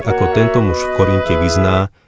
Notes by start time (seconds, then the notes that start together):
0.00 A#3 F#4 C#5 F#5
0.32 E5
0.61 B3 B4 D#5
1.23 E3 G#4 E5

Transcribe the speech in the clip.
ako tento muž v Korinte vyzná,